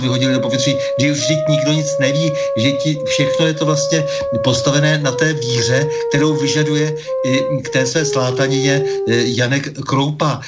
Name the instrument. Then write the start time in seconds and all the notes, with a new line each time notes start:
horn
0.00 C#5
1.18 D#5
1.74 C#5
2.93 C5
3.52 C#5
5.00 B4
5.28 A#4
7.04 C5
7.63 A#4
7.97 G#4
8.24 G4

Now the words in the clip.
vyhodili do povětří, kdy už vždyť nikdo nic neví, že ti, všechno je to vlastně postavené na té víře, kterou vyžaduje i k té své slátanině e, Janek Kroupa.